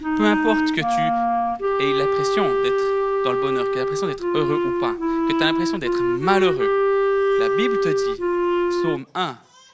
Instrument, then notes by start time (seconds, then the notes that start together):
clarinet
0.00 D#4
0.77 A#3
1.59 G4
4.19 F4
4.97 E4
5.83 F4
6.18 F#4
6.56 G4
8.17 F4